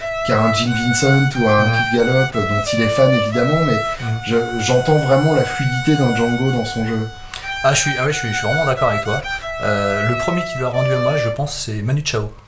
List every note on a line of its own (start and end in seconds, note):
0.00 0.66 E5
0.66 1.32 F#5
1.34 1.98 G5
1.98 2.31 F#5
2.33 2.66 E5
2.66 3.31 D5
3.31 3.97 E5
3.98 7.41 F#5
7.41 8.07 G5
8.09 8.75 F#5
8.76 9.05 E5
9.05 9.21 F#5
9.24 9.40 G5
9.41 10.73 E5
10.73 11.39 D5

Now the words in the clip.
qu'à un Gene Vincent ou à un Mm. Cliff Gallup dont il est fan évidemment mais Mm. je- j'entends vraiment la fluidité d'un Django dans son jeu. Ah, je suis, ah ouais, je suis, je suis vraiment d'accord avec toi. Euh, le premier qui lui a rendu hommage, je pense, c'est Manu Chao,